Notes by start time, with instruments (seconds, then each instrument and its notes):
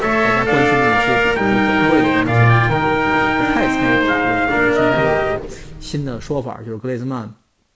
0.00 double bass A3, cello A4, oboe C#5, trumpet E5
0.46 double bass D4, oboe D5, trumpet F5
0.92 double bass A#3, cello A#4
1.35 double bass G3, cello D#4, oboe A#4, trumpet G5
1.81 double bass D#3
2.02 oboe C5
2.26 double bass A#2, cello F4, oboe D5, trumpet F5
2.49 trumpet G5
2.69 double bass D#3, cello D#4, oboe A#4
3.15 double bass D#4
3.38 double bass D4
3.58 double bass C4, oboe C5
3.83 double bass A#3
4.03 double bass G#3, trumpet F5
4.48 double bass A#3, cello D4, oboe A#4
4.75 trumpet D#5
4.92 double bass D#3, cello G4